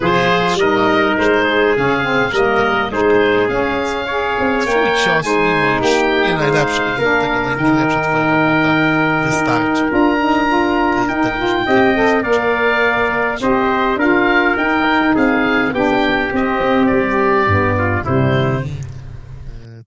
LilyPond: <<
  \new Staff \with { instrumentName = "oboe" } { \time 4/4 \tempo 4 = 103 c''4 dis''4 c''4 f''4 | dis''4 c''4 f''2 | g''4 gis''4 g''4 f''4~ | f''4 g''2.~ |
g''4 ais''2 g''4~ | g''4 f''2 dis''4 | f''4 g''4 f''4 g''4 | dis''4 d''2 c''4 | }
  \new Staff \with { instrumentName = "trumpet" } { \time 4/4 gis'4 ais'4. gis'4. | ais'4 gis'2 cis''4~ | cis''4 c''4 g'4 c''4 | ais'1~ |
ais'1 | dis''4 d''2 c''4 | ais'2 gis'4 g'4~ | g'2~ g'8 f'8 e'4 | }
  \new Staff \with { instrumentName = "saxophone" } { \time 4/4 f'4 dis'2 cis'8 c'8 | ais4 dis'4 cis'4 gis'4 | ais'4 dis'2. | d'4 dis'2.~ |
dis'4 f'8 dis'8 f'4 dis'8 f'8 | g'8 a'8 ais'2 g'4 | f'4 dis'2 d'4 | c'2 b4 g4 | }
  \new Staff \with { instrumentName = "tuba" } { \time 4/4 f4 g4 gis4 cis4 | g4 gis4 cis'4. c'8 | ais4 gis4 ais4 gis4 | ais4 dis2. |
dis'4 d'2 dis'4 | c'4 ais2 c'4 | d'4 dis'4 c'4 b4 | c'4 g4 g,4 c4 | }
>>